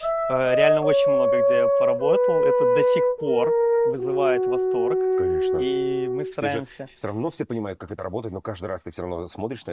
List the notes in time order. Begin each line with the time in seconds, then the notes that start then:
0.00 E5
0.43 D#5
0.81 C#5
1.99 B4
3.18 A#4
3.98 F#4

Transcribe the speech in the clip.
э, реально очень много где поработал. Это до сих пор вызывает восторг, Конечно. и мы Все же стараемся. все равно все понимают, как это работает, но каждый раз ты все равно смотришь на